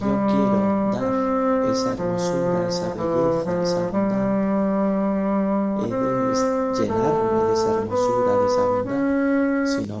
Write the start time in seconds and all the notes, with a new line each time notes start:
0.00 G3
0.97 C4
1.97 F3
2.96 E3
3.44 F3
3.91 G3
5.88 C4
6.87 A3
7.88 B3
8.83 C#4